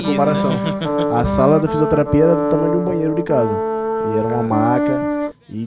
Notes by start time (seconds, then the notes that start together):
0.02 G3
0.83 D3
1.22 G3
1.65 A3
2.03 D3
3.27 A3
4.49 D4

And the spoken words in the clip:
né? comparação. A sala da fisioterapia era do tamanho de um banheiro de casa. E era uma maca. E